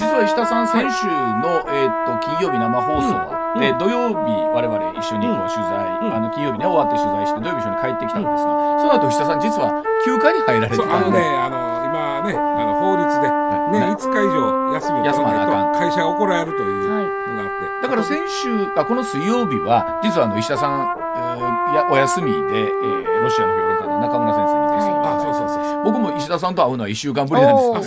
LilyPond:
\new Staff \with { instrumentName = "trombone" } { \time 4/4 \tempo 4 = 73 dis'8 e'8 fis'4 e'4 fis'4 | e'4 dis'4 e'2 | d'4 e'4 d'2 | a'4 g'8 f'8 e'4 d'4~ |
d'4 c'4 d'2 | g'1 | e'4 f'8 e'8 f'4 g'4 | a'4 d'2. | }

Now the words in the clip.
実は石田さん先週の、はい、えー、っと金曜日生放送あって、うん、土曜日我々一緒にこう取材、うん、あの金曜日ね終わって取材して土曜日一緒に帰ってきたんですが、うん、その後石田さん実は休暇に入られてたあのねあの今ねあの法律で年、ね、5日以上休みを取らないと会社が怒られるという のがあって、だから先週あこの水曜日は実はあの石田さんえー、やお休みで、えー、ロシアの評論家の中村先生にご質問いただいた、はい、僕も石田さんと会うのは1週間ぶりなんです。